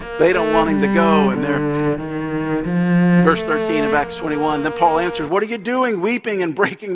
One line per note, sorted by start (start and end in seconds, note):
0.00 0.33 A#3
0.33 0.66 A3
0.67 1.32 G3
1.34 1.98 D3
1.98 2.64 D#3
2.64 3.30 F3
3.31 3.97 A3
3.98 5.29 A#3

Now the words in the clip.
they don't want him to go. And they're, verse 13 of Acts 21, then Paul answered, What are you doing, weeping and breaking